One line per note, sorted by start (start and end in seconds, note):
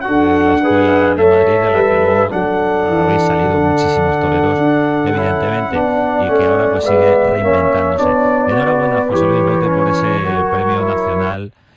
0.00 0.60 F#4
0.00 1.13 F#5
0.07 1.16 D4
0.07 0.62 A4
0.62 1.17 G#4
0.62 1.18 B4
1.16 1.72 A3
1.16 2.29 A4
1.16 1.74 C#5
1.16 2.30 E5
1.73 2.29 G3
1.73 2.31 B4
2.29 2.87 F#3
2.29 5.12 D4
2.29 5.72 A4
2.29 6.84 F#5
2.87 3.44 E3
3.46 4.57 D3
4.57 5.13 D4
5.13 5.70 C#4
5.13 5.73 E4
5.70 6.27 B3
5.70 6.25 D4
5.70 7.42 D5
6.25 6.83 A3
6.25 6.82 C#4
6.83 7.40 G#3
6.83 7.40 B3
6.83 7.98 E5
7.41 7.98 A#3
7.41 7.96 C#4
7.41 8.52 C#5
7.96 9.11 B3
7.96 8.50 D4
7.96 9.11 D5
8.50 9.06 F#4
8.50 10.22 B4
9.11 10.24 E3
9.11 9.65 G4
9.11 11.34 C#5
9.65 10.21 C#4
10.22 11.34 F#3
10.22 10.78 F#4
10.22 11.34 A#4
10.78 11.34 E4